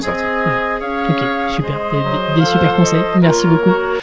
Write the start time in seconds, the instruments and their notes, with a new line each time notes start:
0.00 bassoon C4, clarinet G#4, oboe G#4, flute D#5
0.80 bassoon C#4, oboe C#5, flute F5
1.61 bassoon G#3, oboe C5, flute D#5
2.03 bassoon F#3
2.38 bassoon F3, clarinet A4, flute F5
2.81 flute D#5
3.21 bassoon A#3, clarinet F4, oboe A#4, flute C#5
3.63 clarinet F#4